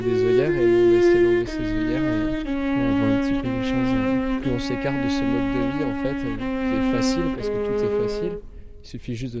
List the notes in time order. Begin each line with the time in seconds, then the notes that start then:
0.00 F#4
0.45 F4
1.46 D#4
2.45 C#4
3.43 C4
4.43 C#4
6.38 C4
7.39 G#3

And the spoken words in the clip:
des œillères et nous on essaie d'enlever ces œillères et, et, on voit un petit peu les choses. Euh, plus on s'écarte de ce mode de vie en fait, euh, qui est facile parce que tout est facile. Il suffit juste de